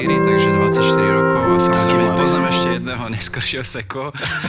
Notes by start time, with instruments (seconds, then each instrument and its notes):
0.00 tuba E3, trombone G3, horn G4, trumpet C5
0.73 trombone C4, trumpet A#4
1.41 tuba F3, horn F4, trumpet A4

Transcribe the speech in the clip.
takže 24 rokov a samozrejme poznám ešte jedného neskoršieho Seko,